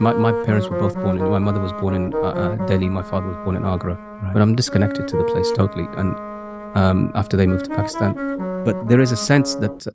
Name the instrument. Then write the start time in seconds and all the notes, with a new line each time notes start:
bassoon
0.00 A#3
0.46 F#3
0.69 F3
0.94 F#3
1.17 D#3
1.39 G#3
1.85 C#3
2.11 D#3
2.31 F3
2.58 F#3
2.80 G#3
4.65 C#4
5.11 A#3
5.59 G#3
7.43 C#4
7.68 D#4
7.92 E4
8.14 C#4
8.37 F#3
8.85 G#3
9.27 C#3